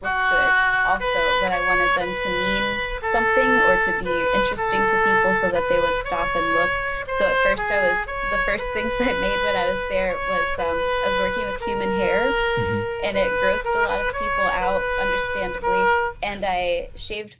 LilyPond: \new Staff \with { instrumentName = "oboe" } { \time 4/4 \tempo 4 = 119 fis'2 b'4 cis''4 | b'2 a'2 | b'4 a'2 b'4 | cis''2 c''4 gis'4 |
cis''4 b'2. | cis''4 b'2 ais'4~ | ais'2 b'4 ais'8 b'8 | cis''4 b'2 ais'4 | }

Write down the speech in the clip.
looked good also, but I wanted them to mean something or to be interesting to people so that they would stop and look. So at first, I was the first things I made when I was there was um, I was working with human hair, mm-hmm. and it grossed a lot of people out, understandably. And I shaved